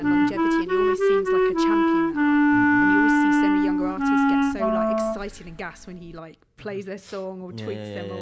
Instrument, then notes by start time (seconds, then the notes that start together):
clarinet
0.00 D4
0.33 E4
0.66 F#4
0.97 G4
1.22 F#4
1.52 E4
2.12 D4
3.95 C#4
4.56 A3